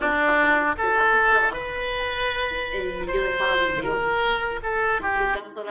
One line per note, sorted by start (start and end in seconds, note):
0.00 0.75 D4
0.77 1.53 A4
1.53 3.07 B4
3.07 3.83 C5
3.83 4.60 A#4
4.62 5.01 A4
5.01 5.37 G4